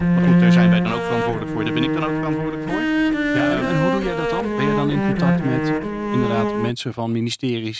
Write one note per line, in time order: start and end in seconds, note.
0.00 0.88 F3
0.88 1.33 A#3
1.34 2.68 D#3
2.69 3.13 D#4
3.13 3.58 D4
3.60 4.02 C4
4.02 4.44 A#3
4.44 4.88 G#3
4.94 5.16 G3
5.17 5.39 F3
5.39 5.81 D#3
5.81 6.70 G#3